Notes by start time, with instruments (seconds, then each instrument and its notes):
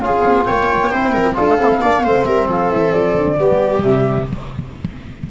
0.00 tuba C#4, trombone F4, viola G#4, flute F5
0.24 tuba C4
0.45 tuba A#3, viola C#5, flute G5
0.91 tuba C4, trombone E4, viola C5
1.12 viola A#4
1.34 tuba D4, trombone F4, viola A4, flute F5
1.58 tuba C4, trombone E4
1.81 tuba A#3, trombone D4, viola D5
2.03 tuba A3, trombone C4, viola C5
2.25 tuba G3, viola A#4, flute E5
2.47 tuba F3, viola A4, flute F5
2.70 tuba E3, flute E5
2.92 tuba F3, flute D5
3.16 tuba D3
3.37 tuba G3, trombone B3, viola G4
3.80 tuba C3, trombone G3, flute E5